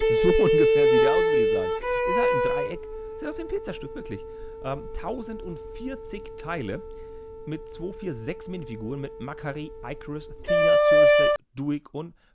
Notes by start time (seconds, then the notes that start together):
0.00 A4
1.81 B4
2.70 A4
10.48 D5